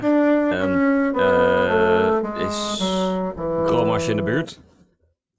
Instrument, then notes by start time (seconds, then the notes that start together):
bassoon
0.01 D4
0.57 C#4
1.13 B3
1.67 A3
2.22 G#3
2.78 F#3
3.36 E3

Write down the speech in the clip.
ehm, eh, is Gromash in de buurt?